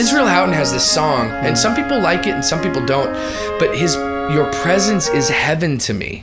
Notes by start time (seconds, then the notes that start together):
0.00 C#4 G#4 F5
0.42 F#3 A#4 D#5
0.85 G#3 C4 G#4
1.25 C#3 C#4 F5
2.51 C#4 F4 D#5
2.75 C#5
2.94 C4 D#4 D#5
3.33 G#3 G#4 C5
3.77 C#4 C#5 F5
4.60 C4
5.01 A#3 A#4 G5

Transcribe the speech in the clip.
Israel Houghton has this song, and some people like it and some people don't, but his your presence is heaven to me.